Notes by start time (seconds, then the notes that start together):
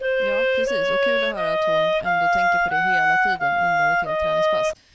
0.00 C5
0.66 C#5
1.35 D#5
2.03 F5
2.70 F#5
3.39 F5
4.05 D#5